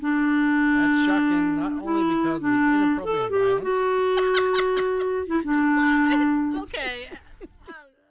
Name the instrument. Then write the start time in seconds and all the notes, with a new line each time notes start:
clarinet
0.00 D4
1.83 E4
2.39 D4
3.02 A4
3.30 G4
3.61 F#4
5.26 E4
5.43 D4